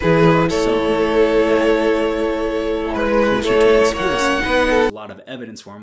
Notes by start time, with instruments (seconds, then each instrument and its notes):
0.00 cello E3, viola E4, violin G#4 B4
0.48 cello A3, violin A4 C#5
2.93 cello G#3, violin B4
3.42 cello A3, violin A4 C#5
3.93 cello A#3, violin C#5 F#5
4.18 viola C#4
4.40 cello B3, viola D#4, violin B4
4.70 violin A4